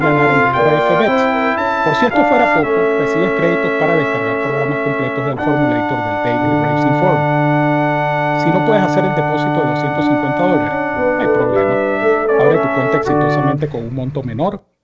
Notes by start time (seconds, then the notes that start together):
0.00 D4 F4 A4 F5
0.27 C4
0.53 A#3 D5 G5
1.06 C4 E4 C5
1.33 A#4
1.56 C#4 A4 A5
2.10 D4 F5
2.62 A3 C#4 E5
5.37 D4 F#5
6.43 D3
9.95 D4
10.68 C#4
10.96 B3 B4
11.23 A3
11.50 G3 E5
12.01 A3 A4
12.27 C#4 D5
12.41 B3
12.53 C#4 E5
13.04 D3 F#4 D5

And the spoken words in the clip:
ganar en DRF Bets. Por si esto fuera poco, recibes créditos para descargar programas completos del Formulator del Daily Racing Form. Si no puedes hacer el depósito de 250 dólares, no hay problema. Abre tu cuenta exitosamente con un monto menor,